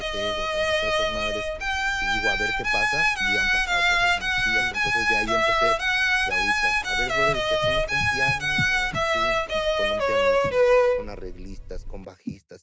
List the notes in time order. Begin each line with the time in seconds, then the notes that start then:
0.00 D#5
1.60 G5
2.63 G#5
3.16 F#5
3.66 F5
4.20 F#5
4.74 G#5
5.27 E5
5.78 F#5
6.30 G#5
6.84 F#5
7.09 E5
7.33 D#5
7.88 G#5
8.39 F#5
8.94 E5
9.49 D#5
9.99 C#5
10.51 B4